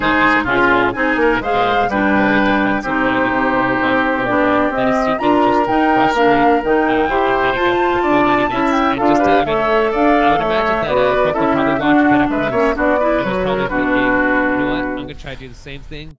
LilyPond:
<<
  \new Staff \with { instrumentName = "flute" } { \time 4/4 \tempo 4 = 127 c''4 gis'4 gis''4 f''4 | g''2 c''2~ | c''4 d''4 dis''4 ais''4 | g''4 f''4 g''2 |
a''2~ a''8 g''8 f''4 | e''4 f''4 e''4 d''4 | e''4 fis''4 e''4 d''4 | cis''4 b'2. | }
  \new Staff \with { instrumentName = "oboe" } { \time 4/4 gis'4 f'4 gis'8 ais'8 c''4 | b'2 g'2~ | g'2. ais'4~ | ais'2. c''4~ |
c''4 d''4 e''4 a'8 b'8 | cis''4 d''4 cis''4 b'4 | a'8 g'8 fis'4 b'8 cis''8 fis'8 b'8~ | b'8 ais'8 fis'2. | }
  \new Staff \with { instrumentName = "clarinet" } { \time 4/4 dis'4 f'4 dis'4 gis'4 | d'2 dis'2~ | dis'4 d'4 c'4 f'4 | dis'4 d'4 dis'4 g'4 |
f'2 e'4 f'8 g'8 | a'2. fis'4 | e'4 d'4. cis'8 d'8 e'8 | fis'4 d'2. | }
  \new Staff \with { instrumentName = "bassoon" } { \time 4/4 gis4 cis'4 c'8 ais8 gis4 | g2 c'4 c4 | c'4 b4 c'4 d'4 | dis'4 ais4 dis4 e'4 |
f'4 d'4 cis'4 d'4 | a4 d'4 a4 b4 | cis'4 d'4 gis8 ais8 b4 | fis4 b,2. | }
>>